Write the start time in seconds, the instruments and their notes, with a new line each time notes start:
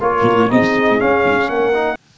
0.00 tuba A#3, trombone F4, horn A#4, trumpet C#5
0.49 tuba C4, trombone D#4, horn G#4, trumpet D#5
0.98 trombone C#4, tuba C#4, trumpet F5
1.48 tuba A#3, horn A#4, trumpet F#5
1.74 trombone D#4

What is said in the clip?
в журналистике европейской,